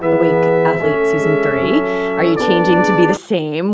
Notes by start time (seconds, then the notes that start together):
0.00 E3 B3 G#4 E5
0.79 A3 C#4 A4
1.18 G#3
1.60 F#3
2.35 B3 D4 D5
2.76 G#4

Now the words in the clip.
awake athlete season three are you changing to be the same